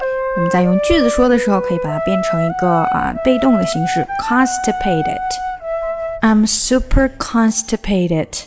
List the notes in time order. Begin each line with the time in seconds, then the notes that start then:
0.00 C5
0.62 D5
1.26 B4
1.87 E5
2.49 F#5
3.14 E5
3.73 F#5
4.07 G5
4.21 A5
4.37 F#5
5.59 E5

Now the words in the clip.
我们在用句子说的时候，可以把它变成一个啊被动的形式，constipated。I'm super constipated。